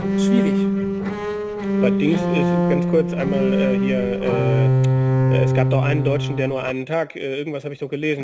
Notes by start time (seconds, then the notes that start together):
0.00 G3
1.08 G#3
1.61 G3
2.14 F3
3.22 G3
4.28 C3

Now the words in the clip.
Schwierig. Bei Dings ist ganz kurz einmal äh, hier, äh, äh es gab doch einen Deutschen, der nur einen Tag, äh, irgendwas habe ich doch gelesen,